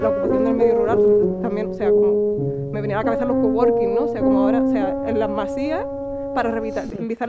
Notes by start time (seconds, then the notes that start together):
0.00 C#4
0.29 C4
0.58 A#3
0.91 G#3
1.21 F#3
1.80 G#3
2.37 C#3
3.02 C#4
3.29 C4
3.58 A#3
4.19 C4
4.78 C#4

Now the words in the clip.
la ocupación del medio rural, tam- también, o sea, como me venía a la cabeza los coworking, ¿no? O sea, como ahora, o sea, en las masías, para revitalizar